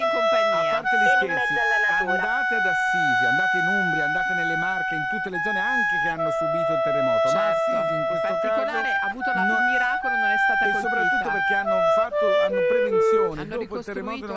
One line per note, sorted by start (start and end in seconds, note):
0.00 0.82 E5
0.83 1.24 F#5
1.27 2.06 G#5
2.06 5.29 F#5
5.32 6.16 G#5
6.16 8.71 E5
8.71 9.13 G5
9.19 10.01 F#5
10.01 10.82 G5
10.82 11.24 F#5
11.25 11.64 G5
11.64 12.06 E5
12.11 12.50 D5
12.50 12.89 B4
12.89 13.30 A4